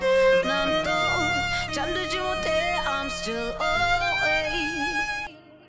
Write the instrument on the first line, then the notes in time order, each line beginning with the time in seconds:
violin
0.00 C5
0.42 D#5
0.85 F5
1.68 D#5
3.60 F5
4.00 G5
4.44 G#5